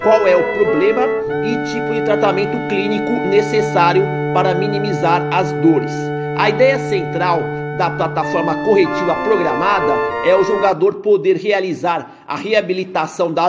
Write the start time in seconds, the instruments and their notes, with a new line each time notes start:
0.00 tuba G#3, trombone E4, horn B4, trumpet E5
0.33 trombone B3
0.61 tuba A3, trombone C#4, horn A4
1.26 tuba D3, trombone D4, trumpet F#5
8.20 tuba D4, trumpet A5
8.82 trombone F4, horn D5
9.14 tuba C4
9.46 tuba A#3
9.78 tuba A3
10.10 tuba A#3, trumpet A#5
10.42 tuba G3